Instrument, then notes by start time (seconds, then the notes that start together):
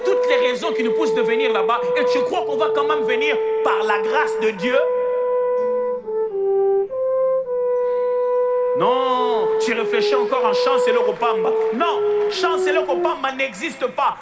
horn
0.00 B4
0.60 A4
1.74 B4
2.33 A4
4.58 B4
6.03 A4
6.29 G4
6.89 C5
7.44 B4
9.16 A4
9.74 G#4
10.29 B4
11.19 A4
11.77 G#4
12.33 F#4
12.88 F4